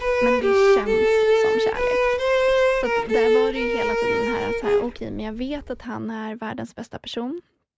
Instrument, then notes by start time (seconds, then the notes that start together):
violin
0.00 B4
0.42 G4
0.85 A4
1.74 B4
2.18 C5
2.83 A#4
3.09 A4
3.53 A#4
4.62 G#4